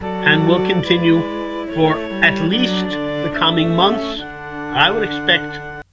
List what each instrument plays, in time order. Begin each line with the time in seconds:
0.00 cello F#3, viola F#4, saxophone A4, clarinet D5
0.80 cello G#3, viola E4, saxophone B4
1.66 cello A3, saxophone A4, clarinet C#5
2.10 cello G3
2.49 cello F#3, viola D4, clarinet D5
2.90 cello D3
3.33 cello A3, clarinet E5
3.75 viola C#4
4.16 cello D3, viola D4, clarinet F#5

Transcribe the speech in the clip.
and will continue for at least the coming months. I would expect